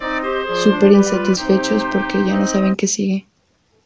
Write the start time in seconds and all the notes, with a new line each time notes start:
0.00 C4 D#4 D5 D#5
0.22 G4 C5
0.44 F3 G#4 D5
0.69 D4
0.92 G3 G4 B4
1.10 F4
1.36 C3 D#4 G4 C5
2.28 C4 D#5